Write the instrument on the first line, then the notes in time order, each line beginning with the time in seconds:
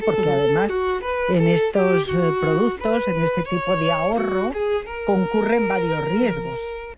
violin
0.00 A4
0.68 F#4
1.01 B4
1.38 A4
1.73 G4
2.07 F#4
2.79 B4
3.44 C#5
4.16 F#4
4.53 G#4
4.85 A#4